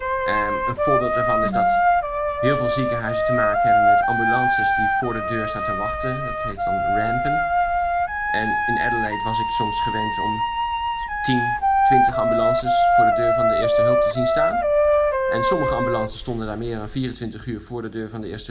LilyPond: \new Staff \with { instrumentName = "flute" } { \time 4/4 \tempo 4 = 119 c''4. d''8 dis''4 f''4 | d''2 dis''4 f''4 | g''2 dis''2~ | dis''4 f''2. |
gis''2 ais''2~ | ais''2 gis''4 g''4 | e''4 f''4 e''4 d''4 | e''8. f''16 d''4 c''2 | }